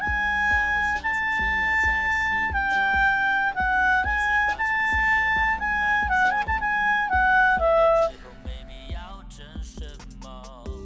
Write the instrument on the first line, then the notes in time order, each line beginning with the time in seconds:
clarinet
0.00 G#5
1.02 A5
2.52 G5
3.54 F#5
4.04 G#5
4.57 A5
5.59 G#5
6.08 F#5
6.30 G#5
6.46 A5
6.60 G#5
7.09 F#5
7.59 E5